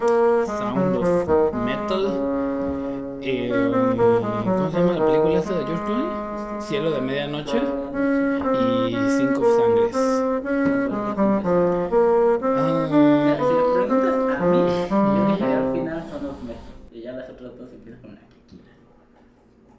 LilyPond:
\new Staff \with { instrumentName = "bassoon" } { \time 4/4 \tempo 4 = 121 ais4 gis8 fis8 f8 dis8 gis4 | cis2. cis'8 c'8 | ais8 gis8 fis8 f8 dis4 gis4~ | gis2. cis4 |
cis'4 c'4 cis'4 ais4 | c'4 cis'4 gis8 g8 f4 | ais4 c'4 d'4 b4 | c'4 f4 g4 c4 | }